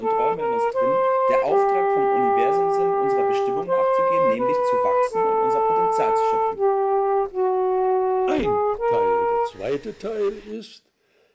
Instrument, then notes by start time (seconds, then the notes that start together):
saxophone
0.00 A4
0.36 A#4
0.73 C5
1.45 G4
3.67 C5
4.36 B4
5.10 A4
6.54 G4
7.30 F#4
8.39 G#4
8.78 A#4